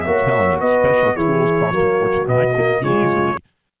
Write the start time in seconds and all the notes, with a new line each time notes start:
0.00 A#3 F#4 C#5 E5
0.59 B3 B4 D#5
1.14 E3 E4 G#4 C#5
1.70 F#3 A#3 F#4
2.25 B2 B3 D#5
2.55 A#3
2.80 C#3 G#3 F4 C#5